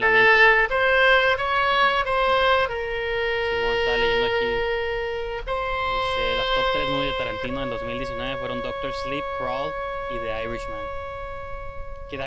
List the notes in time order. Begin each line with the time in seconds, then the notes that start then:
0.00 A4
0.69 C5
1.37 C#5
2.05 C5
2.68 A#4
5.47 C5
7.48 C#5